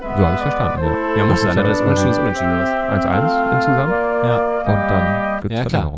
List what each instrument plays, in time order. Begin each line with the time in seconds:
0.00 bassoon G#3, clarinet B3, oboe B4, flute E5
0.39 flute D5
0.76 bassoon A3, clarinet E4, oboe A4, flute C5
1.54 bassoon B3, clarinet D4, flute D5
1.95 oboe G4
2.32 bassoon C4, clarinet C4, flute E5
3.10 bassoon A3, oboe F4, flute F5
3.84 bassoon A#3, clarinet A#3, flute D5
4.63 bassoon G3, oboe G4, flute D#5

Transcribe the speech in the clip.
So habe ich es verstanden, ja. Ja, muss Das sein. ist ne? Das Unentschieden ist Unentschieden, oder was? 1-1 insgesamt Ja. und dann gibt es Ja, klar.